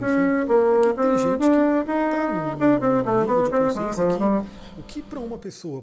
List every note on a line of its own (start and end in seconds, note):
0.00 0.47 C#4
0.48 0.94 A#3
0.96 1.38 C4
1.38 1.85 D4
1.86 2.56 D#4
2.59 2.80 D4
2.80 3.03 C4
3.05 3.26 A3
3.26 3.49 B3
3.51 3.74 C4
3.74 3.96 G#3
3.96 4.18 F3
4.18 4.41 G3